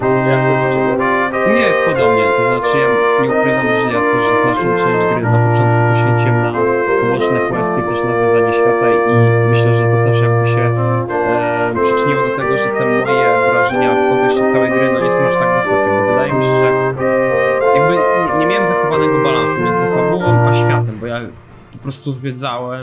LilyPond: <<
  \new Staff \with { instrumentName = "trumpet" } { \time 4/4 \tempo 4 = 92 c''4. d''8 dis''4 f''4 | d''4 dis''4 d''4 c''4 | ais'2 c''4 dis''8 d''8~ | d''1~ |
d''4 c''8 ais'8 c''4 d''8 dis''8 | f''4 g''4 dis''4 d''4~ | d''4 c''4 dis''4 f''8 dis''8 | d''4 c''2 ais'4 | }
  \new Staff \with { instrumentName = "horn" } { \time 4/4 g'2 c''2 | ais'4. a'8 ais'4 a'4 | f'1~ | f'1~ |
f'2. ais'4 | c''4 g'4. c''4. | b'4 g'4 c''2 | ais'2 a'4 f'4 | }
  \new Staff \with { instrumentName = "trombone" } { \time 4/4 dis'4. f'8 g'4 f'4~ | f'4 dis'4 f'4. dis'8 | d'2 c'8 ais8 c'8 a8 | ais1~ |
ais8 c'8 d'4 c'4 g'4 | f'4 d'4 dis'8 g'8 gis'8 f'8 | d'4 dis'4 g'4 f'4~ | f'4 g'4 f'8 dis'8 d'4 | }
  \new Staff \with { instrumentName = "tuba" } { \time 4/4 c4 c'4. ais8 a4 | ais4 c'4 d'8 dis'8 f4 | ais,2 a8 g8 a8 f8 | ais2 ais,2~ |
ais,4 ais4 a4 g4 | a4 b4 c'4 f4 | g4 c4 c'8 ais8 a4 | ais4 dis4 f4 ais,4 | }
>>